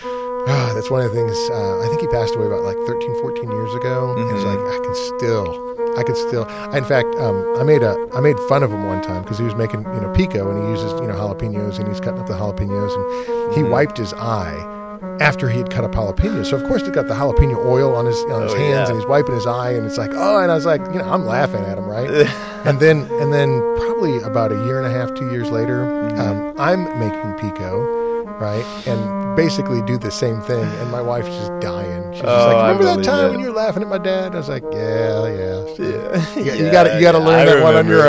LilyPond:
\new Staff \with { instrumentName = "bassoon" } { \time 4/4 \tempo 4 = 52 b4 ais2 b4~ | b4 ais8 gis8 ais4 b8 dis'8 | gis8 fis8 e4 fis4 b8 ais8 | gis4 fis4 cis'4 ais4 |
b4 cis'4 fis4 gis4 | ais4 c'4 d'4 dis'4 | ais8 gis8 g4 gis4 f4 | g4 gis4 dis4 gis4 | }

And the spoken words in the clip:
Ah, that's one of the things. Uh, I think he passed away about like 13, 14 years ago. And it's Mm-hmm. like I can still, I can still. In fact, um, I made a I made fun of him one time because he was making you know pico and he uses you know jalapenos and he's cutting up the jalapenos and he Mm-hmm. wiped his eye after he had cut up jalapenos. So of course he's got the jalapeno oil on his on his Oh, hands yeah. and he's wiping his eye and it's like oh and I was like you know I'm laughing at him right and then and then probably about a year and a half two years later Mm-hmm. um, I'm making pico right? And basically do the same thing. And my wife's just dying. She's just Oh, like, "Remember that time it. when you were laughing at my dad?" I was like, "Yeah, yeah." So, Yeah. You, got- you Yeah, got to you got to yeah, learn I that one on your